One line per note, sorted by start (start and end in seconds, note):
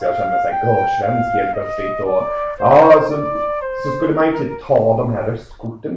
0.00 0.50 F5
0.50 1.01 G5
1.01 1.53 F5
1.53 2.05 D#5
2.05 2.57 D5
2.58 3.09 C5
3.09 3.60 D5
3.60 4.12 C5
4.13 4.65 A#4